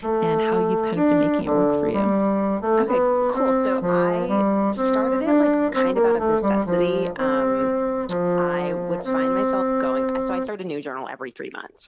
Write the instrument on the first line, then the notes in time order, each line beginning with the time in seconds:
bassoon
0.02 A3
0.95 D4
1.45 D3
1.92 G3
2.61 A3
2.87 B3
3.34 C4
3.81 F3
4.27 G3
4.76 C4
5.24 D4
5.73 C4
5.94 A#3
6.18 A3
6.41 G3
6.65 F3
7.17 C4
8.08 F3
9.04 C4